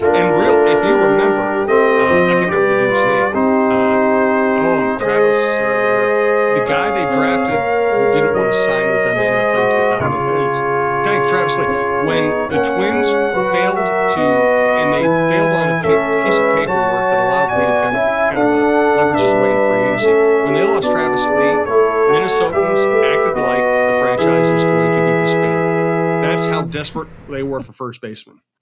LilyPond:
<<
  \new Staff \with { instrumentName = "trumpet" } { \time 4/4 \tempo 4 = 72 ais'2 dis''4 d''4 | c''2 dis''2 | f''2 dis''2 | cis''2. fis''4~ |
fis''8 e''8 dis''4 gis''4 e''4 | a''4 gis''4 fis''4 e''4~ | e''4 d''4 cis''4 e''4 | dis''4 e''2. | }
  \new Staff \with { instrumentName = "horn" } { \time 4/4 f'4 g'4. c''8 b'4 | g'2 c''2 | cis''2. c''4 | gis'2. cis''4 |
b'8 ais'8 b'2 a'8 b'8 | cis''4 d''8 e''8 a'4 b'4 | a'8 g'8 fis'8 gis'8 a'4 b'4~ | b'1 | }
  \new Staff \with { instrumentName = "trombone" } { \time 4/4 d'2 c'4 g'8 f'8 | dis'2 gis'2~ | gis'4 ais'2 gis'8 fis'8 | f'2~ f'8 dis'8 cis'4 |
fis'2 e'4 cis'4 | fis'4. e'8 d'2 | cis'4 d'4 e'8 fis'8 g'4 | fis'4 gis'2. | }
  \new Staff \with { instrumentName = "tuba" } { \time 4/4 ais8 a8 g4 a8 f8 g4 | c'2 gis2 | cis'8 c'8 ais8 gis8 fis4 gis4 | cis2 cis'8 b8 ais8 gis8 |
fis4 b4 e4 a8 gis8 | fis4 b8 cis'8 d'4 g4 | a4 b4 a4 g8 a8 | b4 e2. | }
>>